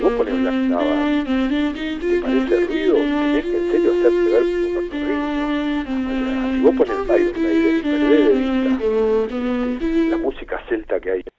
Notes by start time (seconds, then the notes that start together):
0.00 A#3
0.28 C4
0.79 D4
1.25 C4
1.49 D4
1.75 D#4
2.00 F4
2.23 C4
2.47 F4
2.69 D#4
2.94 D4
3.43 F4
4.91 D4
5.85 C4
6.87 G4
7.07 F4
7.35 E4
7.83 D4
8.30 C4
8.79 A3
9.30 B3
9.80 E4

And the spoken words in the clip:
vos pones Black Sabbath y, te parece ruido, tenés que en serio hacerte ver con un otorrino. O sea, si vos pones Iron Maiden y perdés de vista este, la música celta que hay en